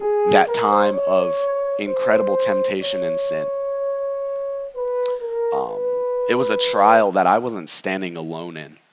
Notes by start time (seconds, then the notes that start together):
0.00 G#4
0.47 A#4
0.69 C5
0.92 C#5
1.85 C5
2.79 C#5
4.74 B4
5.19 A#4
5.65 B4